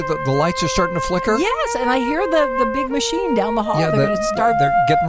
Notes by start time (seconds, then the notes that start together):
0.00 C5
1.43 A#4
2.16 C5
2.89 A#4
3.62 D#5
4.34 F5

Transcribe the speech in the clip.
the, the lights are starting to flicker? Yes, and I hear the the big machine down the hall. Yeah, They're the- going to start. They're getting